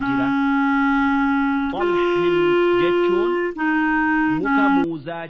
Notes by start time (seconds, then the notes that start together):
0.00 C#4
1.76 F4
3.55 D#4
4.41 C#4